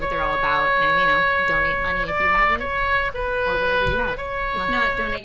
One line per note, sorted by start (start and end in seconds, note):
0.00 2.06 C#5
2.06 2.58 D5
2.59 3.11 C#5
3.14 4.17 B4
4.17 5.18 C#5